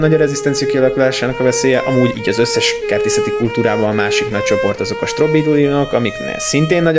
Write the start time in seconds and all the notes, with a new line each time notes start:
0.01 G#4
1.29 A#4
1.72 C5
2.17 A#4
2.80 G#4
3.45 A#4
3.91 G#4
4.31 C5
4.75 A#4
5.62 D#5